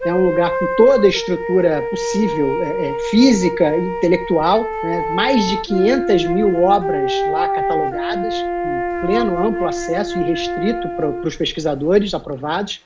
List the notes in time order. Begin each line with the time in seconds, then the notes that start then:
0.00 C5
1.13 A#4
4.51 A4
5.67 F4
6.80 G4
7.90 F4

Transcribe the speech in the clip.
É um lugar com toda a estrutura possível, é, é, física, intelectual, né? mais de 500 mil obras lá catalogadas, com pleno, amplo acesso e restrito para os pesquisadores aprovados.